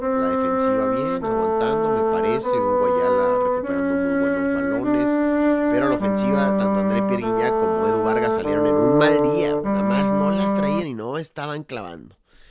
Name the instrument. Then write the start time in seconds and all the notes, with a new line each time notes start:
bassoon
0.00 C4
1.21 A3
2.42 B3
3.62 C#4
4.82 D4
5.99 G3
7.21 A3
8.42 D3
9.63 G3